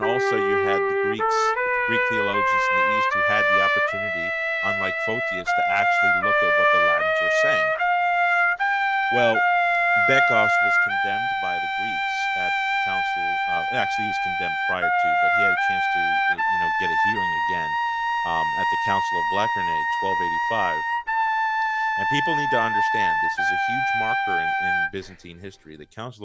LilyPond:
\new Staff \with { instrumentName = "trumpet" } { \time 4/4 \tempo 4 = 77 g'4. a'8 b'4 c''4 | d''4 e''2 f''4 | d''4 dis''4 f''4 g''4 | f''2 g''2~ |
g''2. f''4 | g''4 a''4 ais''2~ | ais''2. a''4~ | a''2 g''2 | }